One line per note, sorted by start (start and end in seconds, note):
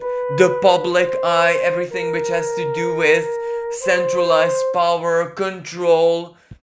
0.00 0.95 B4
0.96 1.90 C5
1.90 3.81 A#4
3.81 4.75 C5